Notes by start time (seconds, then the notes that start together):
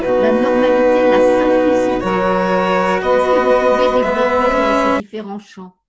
0.00 B2 D#4 F#4 B4
2.00 F#3 F#4 A#4 C#5
3.01 B3 B4 D#5
4.01 G#3 B3 E5
4.51 C#4